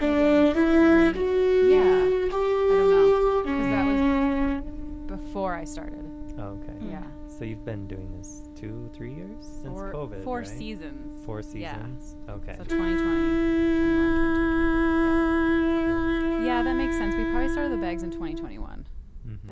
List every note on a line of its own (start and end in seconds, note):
0.00 0.54 D4
0.54 1.12 E4
1.14 2.30 F#4
2.31 3.45 G4
3.45 4.59 C#4
4.59 12.67 D4
12.69 18.46 E4